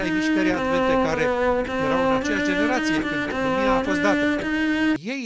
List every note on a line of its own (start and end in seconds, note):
0.00 0.53 D#4
0.54 1.09 C4
1.09 1.64 B3
1.67 2.22 C4
2.22 2.74 D4
2.74 3.02 D#4
3.02 3.29 D4
3.31 3.84 C4
3.84 4.39 D4
4.42 4.96 D#4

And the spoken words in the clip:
ai mișcării advente care erau în aceeași generație când lumina a fost dată. Ei